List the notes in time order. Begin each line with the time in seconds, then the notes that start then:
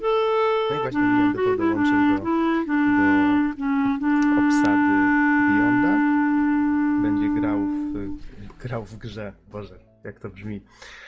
0.00 A4
0.91 D4
1.34 F#4
1.57 E4
1.74 D4
2.21 E4
2.65 D4
3.56 C#4
3.98 D4